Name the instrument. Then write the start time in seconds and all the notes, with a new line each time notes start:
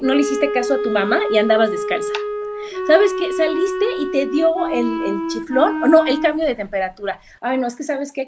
clarinet
0.00 G#4
2.71 F#4
4.53 E4
5.48 D#4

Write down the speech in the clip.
No le hiciste caso a tu mamá y andabas descalza. ¿Sabes qué? Saliste y te dio el, chiflón, o no, el cambio de temperatura. Ay, no, es que sabes qué?